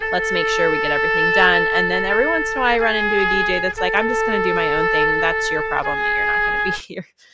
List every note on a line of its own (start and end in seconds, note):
0.00 2.79 A4
2.79 3.73 G#4
3.76 5.83 A4
5.83 6.76 G#4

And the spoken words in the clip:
Let's make sure we get everything done. And then every once in a while I run into a DJ that's like, I'm just gonna do my own thing. That's your problem that you're not gonna be here.